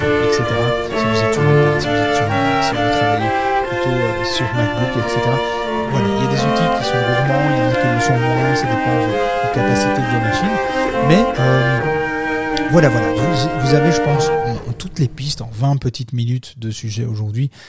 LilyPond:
<<
  \new Staff \with { instrumentName = "flute" } { \time 4/4 \tempo 4 = 132 d''2 e''4 d''4 | f''4 g''4 f''4 g''4 | a''2. ais''4~ | ais''2 f''4 g''4~ |
g''4 f''4 g''2 | f''4 g''2. | f''4 g''2.~ | g''4 f''2 g''4 | }
  \new Staff \with { instrumentName = "violin" } { \time 4/4 a'4 d''4 cis''4 a'4 | d''4 e''4 d''4 c''4~ | c''2 d''2~ | d''4 dis''2 d''4 |
c''4. ais'4. c''4~ | c''4 b'4 c''2~ | c''4 d''4 ais'2 | c''2 ais'2 | }
  \new Staff \with { instrumentName = "cello" } { \time 4/4 f'2 a'4 f'4 | a'4 ais'4 a'4 g'4 | f'1~ | f'4 ais4 c'4 g'8 f'8 |
dis'4 f'4 dis'8 f'8 dis'4 | gis'4 d'4 dis'8 f'8 g'8 dis'8 | c'4 f'4 dis'2~ | dis'2 d'4 ais4 | }
  \new Staff \with { instrumentName = "double bass" } { \time 4/4 d'4 ais4 a4 d4 | d'4 cis'4 d'4 e'4 | f'4. e'8 d'8 c'8 ais4~ | ais8 a8 g4 a4 b4 |
c'4 d'4 dis'8 d'8 c'8 ais8 | gis4 g4 c'8 d'8 dis'8 c'8 | a4 ais4 dis4 dis'8 d'8 | c'8 ais8 gis4 ais4 dis4 | }
>>